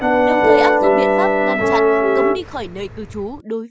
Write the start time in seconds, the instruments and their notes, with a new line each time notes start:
0.00 tuba B3, trombone D4, horn B4, trumpet F#5
0.42 tuba A3
0.81 tuba G3, trumpet E5
1.58 tuba A3, trombone C#4, horn A4
2.01 horn G4